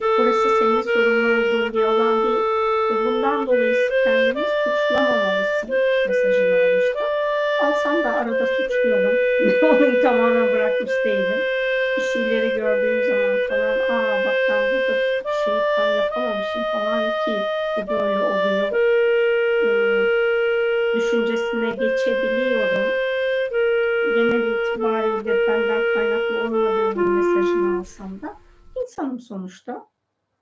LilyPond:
\new Staff \with { instrumentName = "clarinet" } { \time 4/4 \tempo 4 = 69 a'4 ais'4 a'2 | b'8 c''8 d''4. c''8 b'4 | d''4. c''8 b'2~ | b'8 c''2 b'4 c''8~ |
c''4. d''4 dis''4.~ | dis''8 d''4 ais'2~ ais'8~ | ais'4 c''2 ais'4~ | ais'8 a'8 ais'4. a'8 f'4 | }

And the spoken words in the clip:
burası senin sorumlu olduğun bir alan değil ve bundan dolayı kendini suçlamamalısın mesajını almıştım. Alsam da arada suçluyorum. Onu tamamen bırakmış değilim. Bir şeyleri gördüğüm zaman falan aa bak ben burada bir şeyi tam yapamamışım falan ki bu böyle oluyor düşüncesine geçebiliyorum. Genel itibariyle benden kaynaklı olmadığının mesajını alsam da insanım sonuçta.